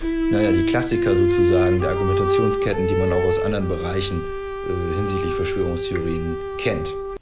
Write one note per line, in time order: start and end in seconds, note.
0.02 0.91 E4
0.91 1.80 F4
1.80 2.69 G4
2.72 3.58 A4
3.58 7.16 G4